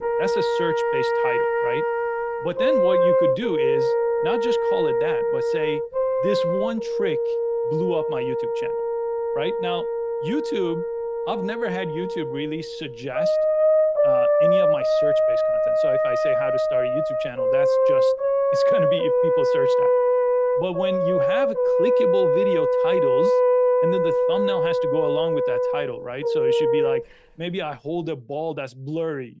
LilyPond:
\new Staff \with { instrumentName = "horn" } { \time 4/4 \tempo 4 = 71 ais'2. c''4 | ais'2. c''4 | ais'1~ | ais'2.~ ais'8 dis''8~ |
dis''8 d''4 dis''2~ dis''8~ | dis''8 c''4 cis''4 b'4.~ | b'8 cis''4 b'2~ b'8~ | b'2. ais'4 | }